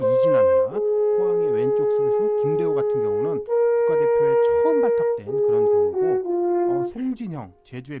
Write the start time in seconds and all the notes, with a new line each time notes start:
0.00 C5
0.72 G#4
3.47 A#4
5.26 G#4
5.92 F#4
6.24 F4